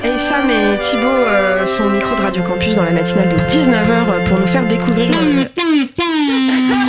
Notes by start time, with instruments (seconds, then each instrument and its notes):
0.00 cello B3, viola D4, violin D5 G5
0.75 viola G4, violin F5
1.55 cello C4, violin C5 E5
2.31 cello F3, violin F5
2.38 viola A4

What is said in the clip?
et Sam et Thibaut euh, sont au micro de Radio Campus dans la matinale de 19h pour nous faire découvrir euh,